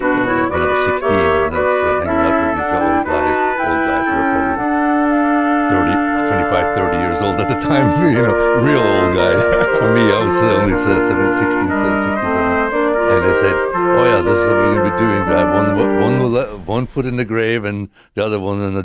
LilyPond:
<<
  \new Staff \with { instrumentName = "flute" } { \time 4/4 \tempo 4 = 118 b'8 cis''8 d''4 e''4 d''4 | e''4 fis''8 g''8 a''4 g''4~ | g''4 fis''4 f''2~ | f''2. a''4 |
d''4 dis''4 d''4 c''4~ | c''4 ais'2 dis''4~ | dis''4 d''4 c''2 | d''4 c''4 d''4 ais'4 | }
  \new Staff \with { instrumentName = "trumpet" } { \time 4/4 fis'4 b'4 cis''4 b'4 | a'2 b'2 | a'1~ | a'1 |
ais'4 c''4 ais'2 | a'4 f'2 ais'4 | c''4. ais'4. a'4 | ais'4 a'2 g'4 | }
  \new Staff \with { instrumentName = "clarinet" } { \time 4/4 d'8 e'8 fis'4 g'4 fis'4 | e'4 d'8 e'8 fis'4 e'4~ | e'4 d'2.~ | d'1 |
f'2. g'4 | f'8 dis'8 d'2. | c'4 d'8 f'8 g'4 f'4~ | f'2 d'2 | }
  \new Staff \with { instrumentName = "bassoon" } { \time 4/4 b,4 b4 ais4 b4 | cis'4 d'4 dis'4 e'4 | cis'4 d'2. | d2. d'4 |
ais4 a4 ais4 dis4 | f4 ais,2 g4 | a4 ais4 dis4 f4 | ais4 f4 fis4 g4 | }
>>